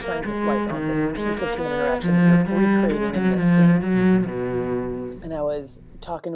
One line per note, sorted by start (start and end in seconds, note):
0.00 0.22 A#3
0.24 0.69 G#3
0.70 1.15 D#3
1.16 1.37 G#3
1.37 1.57 A#3
1.57 2.02 B3
2.02 2.45 F3
2.45 2.90 G3
2.91 3.14 G#3
3.14 3.37 F#3
3.37 3.81 F3
3.81 4.25 F#3
4.26 5.15 B2